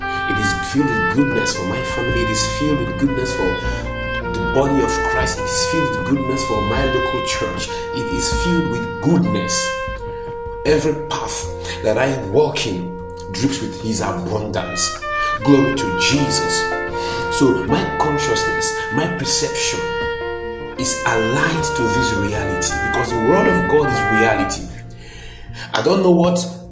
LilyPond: \new Staff \with { instrumentName = "oboe" } { \time 4/4 \tempo 4 = 78 g'4 a'8 b'8 c''2 | b'4 c''8 ais'8 a'4 b'4 | c''2 ais'2 | c''4 ais'2.~ |
ais'2. dis''8 d''8 | c''8 ais'8 a'4 ais'4 a'4~ | a'4 ais'2 c''4 | ais'4 a'8 g'8 a'4 g'4 | }